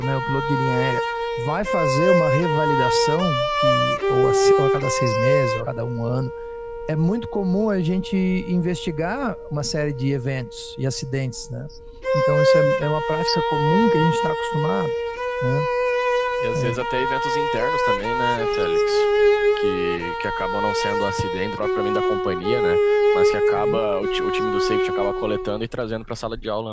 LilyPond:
\new Staff \with { instrumentName = "violin" } { \time 4/4 \tempo 4 = 75 ais'2 c''4 ais'4 | d''4 g'4 c''4 ais'4~ | ais'1~ | ais'2. c''4 |
ais'2. b'4~ | b'4 ais'4 b'8 ais'8 gis'4~ | gis'4 ais'2 fis'4 | gis'2 fis'2 | }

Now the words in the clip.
né, o piloto de linha aérea, vai fazer uma revalidação, que ou a, ou a cada seis meses, ou a cada um ano, é muito comum a gente investigar uma série de eventos e acidentes, né? Então isso é, é uma prática comum que a gente está acostumado, né? E às é. vezes até eventos internos também, né, Félix? Que, que acabam não sendo acidente propriamente da companhia, né? Mas que acaba, o, o, time do safety acaba coletando e trazendo para a sala de aula,